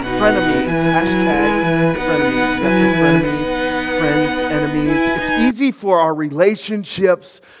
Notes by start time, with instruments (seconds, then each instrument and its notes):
0.00 cello B2, viola D#4, violin B4 F#5
0.65 cello E3, viola E4, violin G#5
1.01 cello F#3
1.30 cello G#3
1.62 cello E3
1.95 cello B3, viola D#4, violin F#5
2.61 cello F#3, viola E4, violin G#5
2.91 cello E3
3.23 cello B3, viola D#4, violin F#5
4.85 viola E4, cello E4, violin G#5
5.18 viola D#4, cello D#4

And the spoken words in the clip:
Frenemies. Hashtag frenemies. You got some frenemies, friends, enemies. It's easy for our relationships